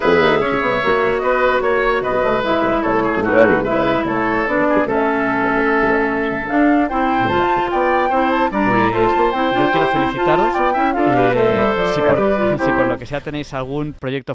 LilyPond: <<
  \new Staff \with { instrumentName = "flute" } { \time 4/4 \tempo 4 = 148 e''2. dis''4 | cis''4 dis''4 e''4 cis''4 | b'4 e''4 cis''4 d''4 | e''1 |
f''4 g''4 a''4 g''4~ | g''8 a''8 ais''4 a''4 g''4~ | g''4 a''4 g''4 f''4 | e''4 d''2 c''4 | }
  \new Staff \with { instrumentName = "oboe" } { \time 4/4 b'4 cis''2 b'4 | cis''4 b'2 a'8 gis'8 | fis'4 b'4 a'4. gis'8 | a'1~ |
a'4 c''2 d''4 | c''4 d''4 c''2~ | c''2 d''8 e''8 a'8 b'8 | c''2 b'4 g'4 | }
  \new Staff \with { instrumentName = "clarinet" } { \time 4/4 gis'2 fis'2~ | fis'2 e'2 | dis'4 e'2 d'4 | cis'1 |
d'4 e'4 f'2 | e'4 d'8 e'8 f'4 e'8 f'8 | g'8 e'8 f'4. e'8 f'8 g'8 | a'2 g'8 f'8 e'4 | }
  \new Staff \with { instrumentName = "bassoon" } { \time 4/4 e'8 dis'8 cis'8 b8 ais4 b4 | ais4 b8 a8 gis4 a4~ | a4 gis4 a4 b4 | a1 |
d'4 c'4 f'4 b4 | c'4 g4 a8 ais8 c'8 d'8 | e'8 c'8 f'4 b8 cis'8 d'4 | a8 g8 f8 d8 g4 c4 | }
>>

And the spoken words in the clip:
o simplemente pues, pues divulgar un poco esta aventura, divulgar el tema del medio ambiente, que era uno de los lemas que llevamos en la, en la asociación. Pues yo quiero felicitaros eh, si, por, si por lo que sea tenéis algún proyecto